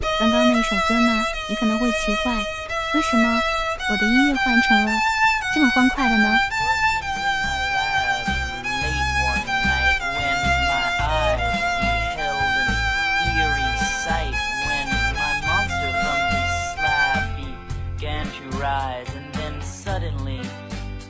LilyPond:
\new Staff \with { instrumentName = "violin" } { \time 4/4 \tempo 4 = 111 dis''4 e''4. dis''4.~ | dis''4 e''2 fis''4 | g''4 a''4 fis''4 g''4 | a''4 g''2. |
gis''4. g''4 f''4.~ | f''8 dis''8 f''4. g''4.~ | g''2~ g''8 gis''4 g''8 | gis''8 g''8 f''2 g''4 | }